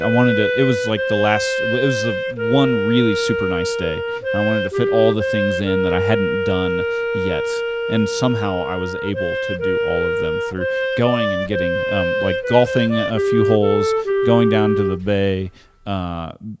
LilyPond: \new Staff \with { instrumentName = "clarinet" } { \time 4/4 \tempo 4 = 128 b'2 c''2~ | c''4 ais'2.~ | ais'4 c''4 g'4 c''4 | ais'1~ |
ais'2.~ ais'8 c''8~ | c''8 ais'2 c''4 d''8~ | d''8 c''2 b'8 c''8 d''8 | g'4 a'4 g'2 | }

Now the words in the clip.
I wanted to it was like the last it was the one really super nice day and i wanted to fit all the things in that i hadn't done yet and somehow i was able to do all of them through going and getting um, like golfing a few holes going down to the bay uh,